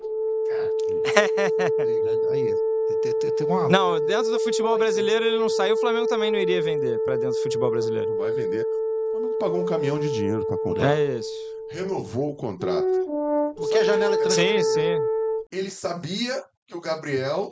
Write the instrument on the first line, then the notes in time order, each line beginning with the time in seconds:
horn
0.00 A4
12.59 F#4
13.06 D4
13.57 A4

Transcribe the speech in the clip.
time. Aí, tem, tem- uma. Não, dentro do futebol vai. brasileiro ele não saiu. O Flamengo também não iria vender para dentro do futebol brasileiro. Não vai vender. O Flamengo pagou um caminhão de dinheiro para comprar. É isso. Renovou o contrato. Tu Porque a janela né? Sim, sim. Ele sabia que o Gabriel.